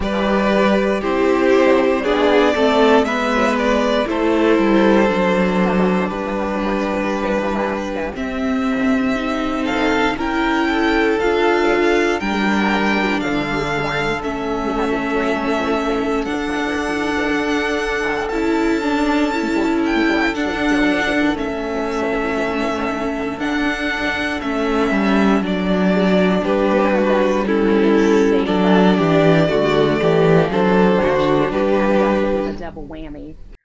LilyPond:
<<
  \new Staff \with { instrumentName = "violin" } { \time 4/4 \tempo 4 = 59 d''4 c''4 d''4 e''8 d''8 | c''2 b'2 | e''4. f''8 g''4 f''4 | g''4 f''4 e''2 |
fis''2 a''4. g''8 | fis''4 e''2 fis''4 | e''4 d''4 b'4 a'4 | d''2 c''4 b'4 | }
  \new Staff \with { instrumentName = "violin" } { \time 4/4 b'4 g'4 gis'8 a'8 b'4 | a'2 g'2~ | g'4. a'8 ais'8 a'4. | ais'4 a'2.~ |
a'1~ | a'1~ | a'2 g'8 fis'8 e'4 | a'8 g'8 fis'8 g'8 a'8 fis'8 g'4 | }
  \new Staff \with { instrumentName = "viola" } { \time 4/4 g'4 e'4 d'8 c'8 b4 | e'4 d'2. | c'4 dis'4 e'4 f'4 | d'2 cis'2 |
d'2 e'8 d'8 e'4 | d'4 cis'2 d'4 | cis'4 d'2 cis'4 | d'4 a4 d'2 | }
  \new Staff \with { instrumentName = "cello" } { \time 4/4 g4 c'4 b8 a8 gis4 | a8 g8 fis4 g2 | c'2 cis'4 d'4 | g4 d4 a2 |
d'2 cis'2 | d'4 a2 d'4 | a8 g8 fis4 g2 | fis8 e8 d8 e8 fis8 d8 g4 | }
>>